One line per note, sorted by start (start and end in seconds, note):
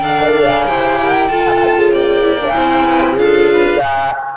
0.00 0.64 D4
0.00 0.63 A4
0.00 0.67 D5
0.00 0.65 F5
0.66 1.29 E4
0.66 1.30 G4
0.66 0.99 C5
0.66 1.28 G5
1.01 1.30 A#4
1.28 1.91 F4
1.28 2.22 F4
1.28 1.92 A4
1.28 1.91 A5
1.91 2.54 A#3
1.91 2.54 D5
1.91 3.18 G5
2.22 2.38 E4
2.39 2.53 D4
2.53 3.17 C4
2.53 3.16 E4
2.53 2.85 C5
2.85 3.17 B4
3.16 3.80 D4
3.16 3.79 F4
3.16 3.52 A4
3.16 3.80 F5
3.52 3.80 B4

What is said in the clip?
ayadi syahidah